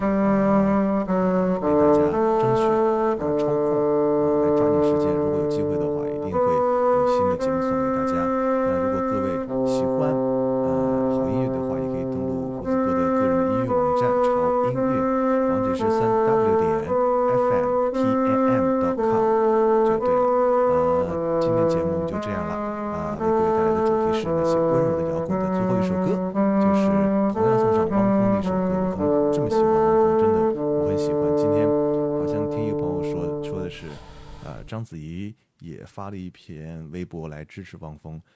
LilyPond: \new Staff \with { instrumentName = "bassoon" } { \time 4/4 \tempo 4 = 57 g4 fis8 d8 a4 d4~ | d2 b4 c'4~ | c'4 c2. | c'4 b4 c'4 a4 |
b4 c'4 a4 b4 | e4 gis4 a4 e4 | fis4 g4 a8 g8 fis8 d8 | a4 d2. | }